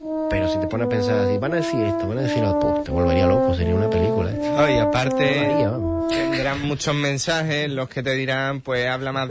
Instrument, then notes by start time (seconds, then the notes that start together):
horn
0.00 D#4
0.71 B3
1.41 E4
2.17 D4
2.86 C4
3.57 A3
4.31 D4
4.99 C4
5.35 D4
5.71 E4